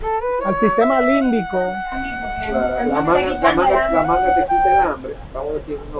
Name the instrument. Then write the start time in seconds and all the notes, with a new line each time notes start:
flute
0.01 A4
0.20 B4
0.40 C#5
0.80 E5
1.20 F#5
3.68 E5
4.04 F#5
4.47 G5